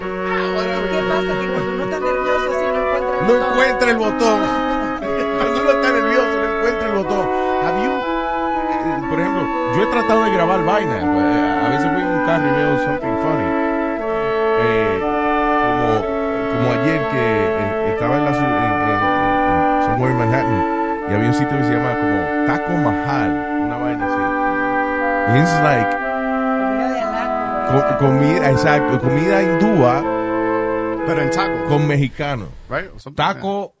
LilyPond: <<
  \new Staff \with { instrumentName = "flute" } { \time 4/4 \tempo 4 = 60 cis''2 dis''8 e''8 fis''4 | gis''4 e''2 fis''4 | gis''4 a''2 fis''4 | g''4 e''2 fis''4 |
e''2 fis''4 g''4 | a''4 fis''2. | g''4 f''4 e''4. d''8 | c''4 b'4 c''4 b'4 | }
  \new Staff \with { instrumentName = "oboe" } { \time 4/4 ais'2 b'8 cis''16 d''16 cis''4 | dis''4 cis''2 b'4~ | b'4 cis''2 a'4 | b'4 a'4 cis''4 d''4 |
cis''2 d''2 | a'1 | g'2. e'4~ | e'8 fis'8 gis'4 a'4 gis'4 | }
  \new Staff \with { instrumentName = "clarinet" } { \time 4/4 fis'1 | dis'4 gis'4 a'4 fis'4 | e'2. d'4~ | d'4 e'4 a'2~ |
a'2. d'4 | e'4 d'2.~ | d'2 c'4 b4 | c'8 d'8 e'2. | }
  \new Staff \with { instrumentName = "bassoon" } { \time 4/4 fis2 b2 | c'4 cis'2 dis'4 | e'8 dis'8 cis'8 b8 a4 d'8 cis'8 | b4 cis'4 a4 d'4 |
cis'4 a4 d'4 b4 | cis'4 d'2. | b2 c'4 gis4 | a4 e4 a,4 e4 | }
>>